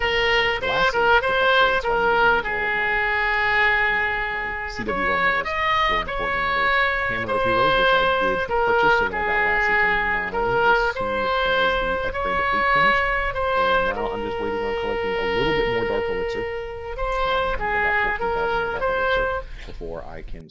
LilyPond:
\new Staff \with { instrumentName = "oboe" } { \time 4/4 \tempo 4 = 99 ais'4 c''8 ais'8 c''4 ais'4 | gis'1 | cis''4 dis''4 cis''2 | c''2 ais'4 gis'4~ |
gis'4 ais'4 c''2 | cis''2 c''4 ais'4~ | ais'1 | c''4 gis'4 ais'4 c''4 | }